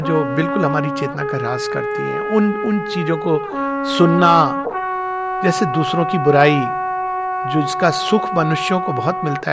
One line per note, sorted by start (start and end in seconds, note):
0.01 1.18 C#4
1.18 3.51 G#4
3.51 4.69 C#4
4.72 9.43 F#4